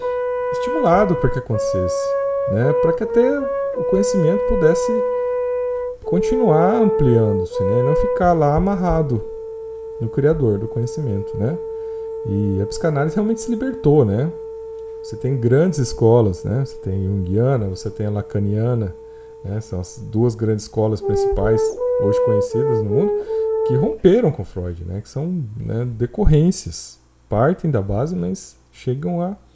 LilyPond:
\new Staff \with { instrumentName = "horn" } { \time 4/4 \tempo 4 = 80 b'2 cis''4. b'8 | ais'8 cis''8 b'2. | a'2 b'4 a'4~ | a'1~ |
a'1~ | a'1~ | a'1 | g'8 a'8 b'4 a'8 gis'8 a'4 | }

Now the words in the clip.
Estimulado para que acontecesse, né? Para que até o conhecimento pudesse continuar ampliando-se, né? Não ficar lá amarrado no criador do conhecimento, né? E a psicanálise realmente se libertou, né? Você tem grandes escolas, né? Você tem Jungiana, você tem a Lacaniana, né? São as duas grandes escolas principais hoje conhecidas no mundo que romperam com Freud, né? Que são né, decorrências, partem da base, mas chegam a